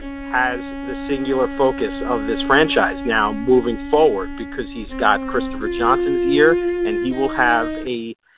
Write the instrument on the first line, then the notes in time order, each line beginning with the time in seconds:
viola
0.00 C#4
4.88 C4
5.62 F4
7.10 D#4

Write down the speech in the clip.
has the singular focus of this franchise. Now moving forward because he's got Christopher Johnson's ear and he will have a